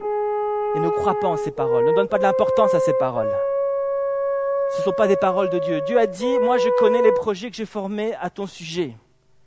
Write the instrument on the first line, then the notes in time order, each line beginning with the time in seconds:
horn
0.00 G#4
1.57 A#4
2.10 C5
3.12 C#5
6.20 B4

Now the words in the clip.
Et ne crois pas en ces paroles. Ne donne pas de l'importance à ces paroles. Ce ne sont pas des paroles de Dieu. Dieu a dit, moi je connais les projets que j'ai formés à ton sujet.